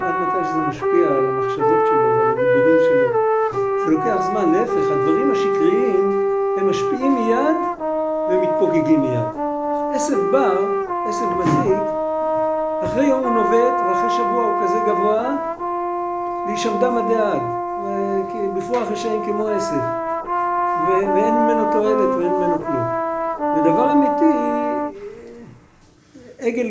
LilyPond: \new Staff \with { instrumentName = "trombone" } { \time 4/4 \tempo 4 = 77 fis'4 g'4 a'4 b'4 | a'8 g'8 fis'4 g'2~ | g'4 f'4 dis'2 | d'4 g'4 f'4 dis'4~ |
dis'4 f'2~ f'8 e'8 | f'1~ | f'4 e'4 f'4 d'4 | c'8 d'8 e'4 d'2 | }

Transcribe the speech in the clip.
עד מתי שזה משפיע על המחשבות שלו ועל הדיבורים שלו, זה לוקח זמן. להפך, הדברים השקריים, הם משפיעים מיד ומתפוגגים מיד. עשב בר, עשב מזיק, אחרי יום הוא נובט, ואחרי שבוע הוא כזה גבוה, להישמדם עדי עד. בפרוח רשעים כמו עשב. ו- ואין ממנו תועלת ואין ממנו כלום. ודבר אמיתי, עגל